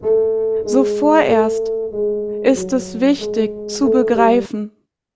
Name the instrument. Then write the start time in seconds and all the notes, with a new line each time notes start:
tuba
0.02 A3
0.64 G#3
1.28 A3
1.91 G#3
2.55 F#3
3.19 G#3
3.83 A3
4.14 G3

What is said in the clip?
So vorerst ist es wichtig zu begreifen,